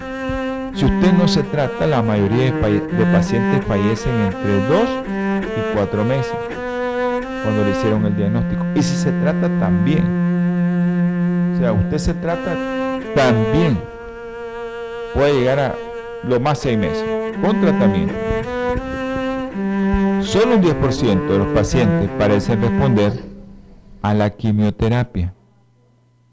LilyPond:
\new Staff \with { instrumentName = "cello" } { \time 4/4 \tempo 4 = 83 c'4 g4 ais4 dis4 | f8 g8 gis8 ais8 c'4 g8 a8 | ais4 b4 c'4 f4~ | f1~ |
f4 c'4 a4 ais4~ | ais2. a4 | g4 a8 b8 c'4 g4 | a8 c8 d4 e8 c8 g4 | }